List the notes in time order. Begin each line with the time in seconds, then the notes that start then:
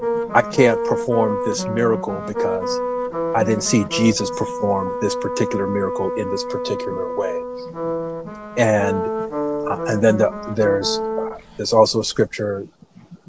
0.00 A#3
0.28 G#3
0.54 A#3
1.09 B3
1.56 F#3
2.06 G#3
2.34 A#3
2.59 B3
3.11 E3
3.38 F#3
3.63 G#3
3.88 E3
4.15 B3
7.72 E3
8.24 G#3
8.77 A3
9.29 D3
9.75 E3
10.07 F#3
10.29 G#3
10.59 E3
10.79 A3